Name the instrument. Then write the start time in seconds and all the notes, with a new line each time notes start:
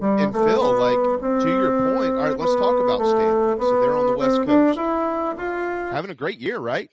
bassoon
0.00 G3
0.32 A3
0.58 B3
1.21 C4
2.39 B3
2.97 A3
3.58 B3
4.19 C4
4.46 D4
4.75 E4
5.37 F4